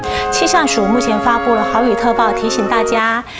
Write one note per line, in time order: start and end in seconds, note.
0.00 0.62 G#3
0.00 2.10 G#4
0.00 0.62 C5
0.00 0.61 F#5
0.61 1.53 C#4
0.61 2.39 C#5
0.61 2.41 F5
1.53 1.83 C4
1.84 2.44 A#3
2.12 3.00 F#4
2.39 2.71 C4
2.39 2.69 A4
2.39 3.00 D#5
2.71 3.00 A#3
2.71 3.00 A#4